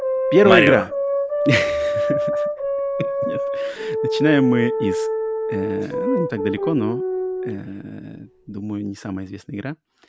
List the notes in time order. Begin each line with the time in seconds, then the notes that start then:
0.00 C5
0.88 C#5
1.29 D5
2.57 C#5
3.76 A4
5.89 B4
6.36 A4
6.56 G4
6.74 F#4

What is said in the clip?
Первая Марио. игра. Нет. Начинаем мы из... Э, ну, не так далеко, но, э, думаю, не самая известная игра.